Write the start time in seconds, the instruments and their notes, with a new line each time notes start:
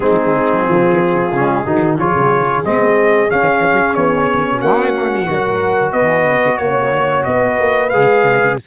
0.00 tuba G#3, trombone C4, horn D#4, trumpet G#4
0.68 tuba F3, horn F4
1.32 tuba C#3, trombone C#4
1.64 tuba D#3, trombone D#4, horn F#4
1.98 tuba F3, trombone F4, horn G#4, trumpet C#5
2.15 tuba C#3
2.64 tuba G#3, trombone C4, trumpet D#5
3.29 trombone C#4, tuba C#4, trumpet F5
3.94 tuba B3, trumpet C#5
4.61 tuba A#3, horn F#4, trumpet F#5
5.26 tuba F#3, trombone F#4, horn A#4
5.91 tuba B3, horn B4, trumpet D#5
6.57 tuba A#3, trumpet C#5, horn C#5
7.24 tuba B3, horn B4, trumpet D#5
7.59 tuba A#3
7.89 tuba G#3, trombone G#4, trumpet F5